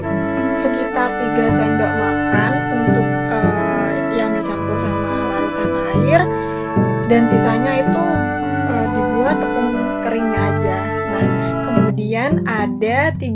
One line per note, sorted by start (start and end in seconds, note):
0.00 0.90 C#4
0.00 0.88 E4
0.00 4.42 A4
0.00 0.90 E5
0.90 1.79 D4
0.90 3.53 D4
0.90 3.54 F#5
1.79 2.67 D3
2.68 3.54 D4
3.53 4.42 C#4
3.53 7.06 E4
3.53 4.42 E5
4.42 5.30 G#3
4.42 6.20 B4
4.42 6.19 D5
5.31 6.18 E3
6.18 7.06 A3
6.18 8.86 A4
6.18 7.08 C#5
7.06 7.94 D3
7.06 11.03 D4
7.06 9.72 F#5
7.97 8.40 D4
8.40 8.83 C#4
8.83 9.27 B3
8.83 10.16 B4
9.27 9.71 A3
9.72 10.16 G3
9.72 11.90 E5
10.16 11.04 A3
10.16 10.59 G4
10.59 11.48 A4
11.03 11.90 A2
11.03 11.90 C#4
11.50 11.90 E4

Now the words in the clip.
sekitar 3 sendok makan untuk uh, yang dicampur sama larutan air dan sisanya itu uh, dibuat tepung keringnya aja. Nah kemudian ada 3